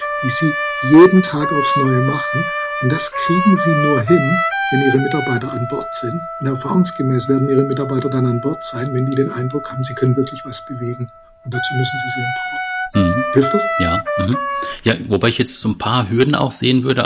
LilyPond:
\new Staff \with { instrumentName = "trumpet" } { \time 4/4 \tempo 4 = 130 d''2. cis''4 | d''2~ d''8. cis''4 d''16~ | d''8. e''4 g''4 fis''4 e''16~ | e''1~ |
e''1~ | e''1~ | e''4 fis''2. | d''4 e''4. d''8 cis''4 | }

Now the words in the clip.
die Sie jeden Tag aufs Neue machen. Und das kriegen Sie nur hin, wenn Ihre Mitarbeiter an Bord sind. Und erfahrungsgemäß werden Ihre Mitarbeiter dann an Bord sein, wenn die den Eindruck haben, sie können wirklich was bewegen. Und dazu müssen Sie sie empowern. Mhm. Hilft das? Ja. Mhm. Ja, wobei ich jetzt so ein paar Hürden auch sehen würde.